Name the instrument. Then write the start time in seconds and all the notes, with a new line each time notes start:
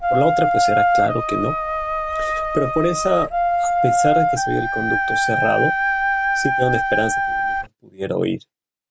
flute
0.00 F5
1.08 D#5
3.30 F5
4.36 G5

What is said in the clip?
Por la otra, pues era claro que no. Pero por esa, a pesar de que se veía el conducto cerrado, sí tengo una esperanza que Lucas pudiera oír.